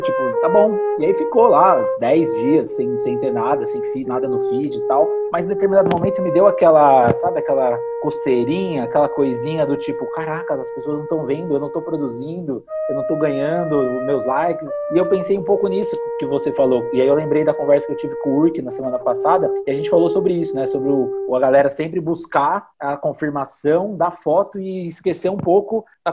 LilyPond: \new Staff \with { instrumentName = "horn" } { \time 4/4 \tempo 4 = 90 c''8 ais'8 gis'8 ais'8 c''4 ais'4 | gis'2 g'4 gis'4 | g'4 c''4 ais'2~ | ais'1~ |
ais'2. dis''4~ | dis''2 d''4 ais'4~ | ais'1 | g'16 dis''16 g'4 gis'4 g'4. | }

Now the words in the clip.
Tipo, tá bom. E aí ficou lá 10 dias sem, sem ter nada, sem feed, nada no feed e tal. Mas em determinado momento me deu aquela, sabe, aquela coceirinha, aquela coisinha do tipo, caraca, as pessoas não estão vendo, eu não estou produzindo, eu não estou ganhando meus likes. E eu pensei um pouco nisso que você falou. E aí eu lembrei da conversa que eu tive com o Urk na semana passada, e a gente falou sobre isso, né? Sobre o, a galera sempre buscar a confirmação da foto e esquecer um pouco da